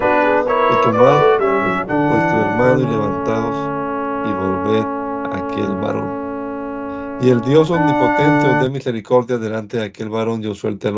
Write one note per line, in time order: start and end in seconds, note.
0.00 1.17 B3
0.00 0.46 D4
0.00 0.22 F#4
0.00 0.45 B4
0.22 0.45 G#4
0.46 0.94 E4
0.46 0.93 A#4
0.46 0.92 C#5
0.92 1.41 F#4
0.92 1.38 B4
0.92 1.39 D5
1.18 1.38 A3
1.38 1.62 G3
1.38 1.87 C#4
1.38 8.65 A4
1.38 1.86 E5
1.64 1.88 F#3
1.87 2.10 D3
1.87 2.79 D4
1.87 2.81 F#5
2.10 2.33 E3
2.33 2.57 F#3
2.62 2.83 D3
2.79 7.74 A3
2.79 7.71 C#4
2.79 7.72 E5
7.72 8.19 D4
7.72 8.67 D4
7.72 8.66 F#5
8.19 8.66 D3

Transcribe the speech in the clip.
Y tomad vuestro hermano y levantaos y volved a aquel varón. Y el Dios omnipotente os dé misericordia delante de aquel varón y os suelte al